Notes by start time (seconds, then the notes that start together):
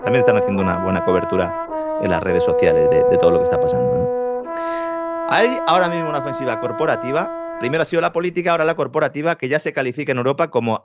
0.00 B3
0.59 E4
1.68 D#4
2.24 B3
4.44 E4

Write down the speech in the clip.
También están haciendo una buena cobertura en las redes sociales de, todo lo que está pasando. Hay ahora mismo una ofensiva corporativa. Primero ha sido la política, ahora la corporativa, que ya se califica en Europa como